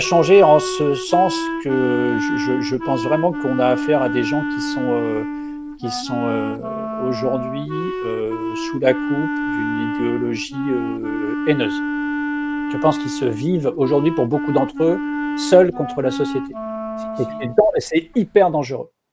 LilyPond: \new Staff \with { instrumentName = "clarinet" } { \time 4/4 \tempo 4 = 109 fis'2 e'4 d'4~ | d'4 e'4 d'2~ | d'2~ d'8 b8 cis'4 | a2 fis'4 e'4 |
d'2. cis'4 | d'1~ | d'4 e'4 d'8. cis'16 d'4~ | d'8 b8 cis'4 a2 | }